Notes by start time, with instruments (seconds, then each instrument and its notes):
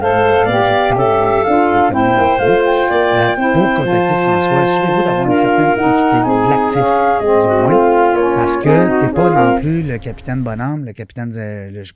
0.00 tuba A3, saxophone A4, clarinet C5, flute F5
0.45 tuba B3, saxophone G4, clarinet D5
0.95 tuba C#4, clarinet A4, flute E5
1.43 tuba D4, saxophone F4, flute F5
1.90 tuba C4, saxophone E4, clarinet C5, flute G5
2.18 tuba A#3
2.39 tuba A3, saxophone F4, flute F5
2.65 flute G5
2.89 tuba A#3, clarinet D5
3.37 tuba C4, saxophone E4, clarinet C5
3.83 tuba F3, saxophone F4, flute A5
5.24 tuba D4, clarinet A#4, flute F5
5.76 tuba D#4, saxophone D#4, flute F#5
6.23 tuba C4, clarinet G#4, flute G#5
6.71 tuba C#4, saxophone C#4, flute F5
7.19 tuba G#3, saxophone C4, flute D#5
7.46 clarinet F#4
7.67 tuba A3, clarinet F4, flute F5
8.14 tuba A#3, saxophone C#4, flute C#5
8.63 tuba C4, clarinet D#4, saxophone G#4, flute D#5
8.85 saxophone F#4
9.11 tuba C#4, saxophone F4, clarinet G#4, flute F5
9.35 tuba C4, clarinet A#4